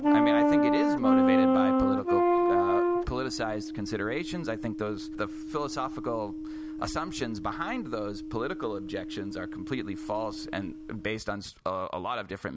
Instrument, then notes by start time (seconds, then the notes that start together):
saxophone
0.00 D4
0.99 C4
2.02 F4
3.03 D#4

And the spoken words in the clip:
I mean, I think it is motivated by political, uh, politicized considerations. I think those the philosophical assumptions behind those political objections are completely false and based on a lot of different